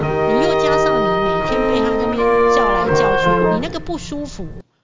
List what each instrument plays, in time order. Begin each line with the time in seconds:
0.00 double bass D#3, trombone D#4, horn G4, oboe D#5
1.46 double bass C4, horn A4
2.15 double bass A#3, trombone F4, horn A#4, oboe D5
2.86 double bass D#3, trombone F#4, oboe C5
3.23 double bass F3, trombone F4, horn A4
3.43 trombone D#4